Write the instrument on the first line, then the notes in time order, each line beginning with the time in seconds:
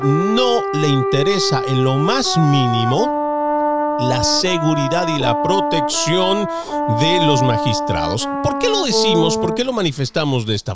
trombone
0.00 G4
2.24 F#4
2.96 D4
4.46 E4
5.22 D4
5.92 E4
6.70 D4
8.18 C#4
8.87 A3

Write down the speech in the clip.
no le interesa en lo más mínimo la seguridad y la protección de los magistrados. ¿Por qué lo decimos? ¿Por qué lo manifestamos de esta